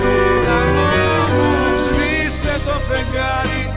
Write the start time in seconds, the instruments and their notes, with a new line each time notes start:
0.00 tuba B3, cello F#4, violin B4, oboe D5
0.44 tuba E3, cello G4, oboe C#5
0.84 tuba F#3, cello F#4, violin A#4
1.06 cello E4
1.28 tuba B3, cello D4, violin F#4, oboe B4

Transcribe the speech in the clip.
ουρανό μου Σβήσε το φεγγάρι